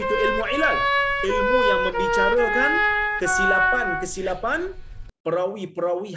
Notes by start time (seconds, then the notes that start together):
0.00 C5
0.45 C#5
1.28 B4
1.93 A#4
2.36 G#4
3.23 F#4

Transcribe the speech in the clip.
itu ilmu ilal? Ilmu yang membicarakan kesilapan-kesilapan perawi-perawi